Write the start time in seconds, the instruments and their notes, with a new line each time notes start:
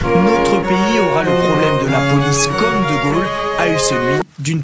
0.01 double bass A#3, cello C#4, saxophone F4, violin A#4
0.34 double bass G#3
0.61 double bass F#3, cello F#4, saxophone A#4, violin C#5
1.23 double bass F3, saxophone C5, violin D#5
1.58 double bass D#3
1.86 double bass C#3, cello G#4, saxophone C#5, violin F5
2.19 violin F#5
2.37 violin G#5
2.49 double bass F#3, cello A#4, violin F#5
2.82 violin F5
3.11 double bass G#3, cello G#4, violin D#5
3.71 saxophone C5
3.91 cello F#4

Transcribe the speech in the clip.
Notre pays aura le problème de la police comme De Gaulle a eu celui d'une